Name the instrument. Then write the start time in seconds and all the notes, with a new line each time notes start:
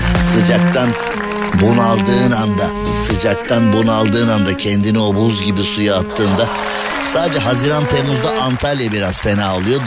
cello
0.00 F3
0.76 A#3
1.13 G#3
1.54 G3
2.32 G#3
3.07 A#3
3.47 C4
3.85 C#4
4.59 G#3
6.93 C#4
7.69 B3
8.05 A3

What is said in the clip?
sıcaktan bunaldığın anda, sıcaktan bunaldığın anda kendini o buz gibi suya attığında Sadece Haziran Temmuz'da Antalya biraz fena oluyor.